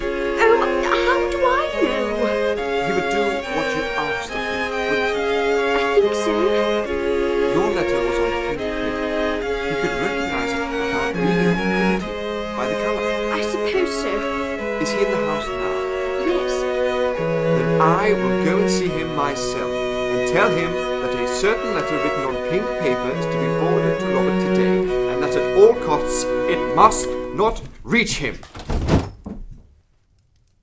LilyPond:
<<
  \new Staff \with { instrumentName = "violin" } { \time 4/4 \tempo 4 = 70 cis''2 dis''4 f''4 | g''4 gis''8 g''8 f''4 dis''4 | cis''2 dis''4 f''4~ | f''8 fis''8 gis''4 dis''2 |
e''2. dis''4 | cis''2 dis''2~ | dis''4 e''4 dis''4 cis''4~ | cis''4 dis''4 b'2 | }
  \new Staff \with { instrumentName = "violin" } { \time 4/4 gis'4 ais'8 cis''4 c''8 cis''4~ | cis''4 dis''4. cis''8 c''4 | gis'4 ais'4 gis'2 | ais'4 gis'8 ais'8 c''2 |
cis''4 b'4 cis''4. b'8~ | b'4 ais'4 b'2~ | b'4 cis''4 b'2 | ais'4 b'4 fis'2 | }
  \new Staff \with { instrumentName = "viola" } { \time 4/4 f'2 gis'2 | ais'4 gis'2. | f'2 dis'4 cis'4~ | cis'2 gis'2~ |
gis'2 fis'2 | gis'4 fis'2.~ | fis'2. gis'4 | fis'2 dis'2 | }
  \new Staff \with { instrumentName = "cello" } { \time 4/4 cis'8 c'8 ais4 gis4 cis'4 | c'8 ais8 c'4 cis'4 gis4 | cis'4 ais4 c'4 cis'4 | ais4 f8 fis8 gis2 |
cis'4 gis4 ais4 b4 | e4 fis4 b,2 | b4 ais4 b4 e4 | fis4 b,2. | }
>>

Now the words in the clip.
Oh, how do I know? He would do what you asked of him, wouldn't he? I think so. Your letter was on pink paper. He could recognize it without reading it, couldn't he? By the colour. I suppose so. Is he in the house now? Yes. Then I will go and see him myself and tell him that a certain letter written on pink paper is to be forwarded to Robert today, and that at all costs it must not reach him.